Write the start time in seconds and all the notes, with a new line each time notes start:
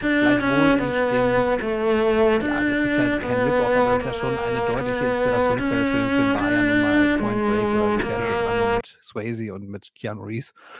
0.01 D4
0.40 C#4
0.78 B3
1.61 A3
2.40 D4
3.21 B3
4.00 A#3
4.78 B3
5.58 C#4
6.39 D4
7.19 G#3
8.02 A#3